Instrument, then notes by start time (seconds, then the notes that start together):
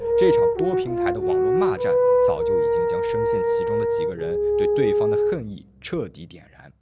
horn
0.00 A#4
0.55 F#4
0.86 F4
1.15 F#4
1.76 B4
2.36 A#4
4.17 G#4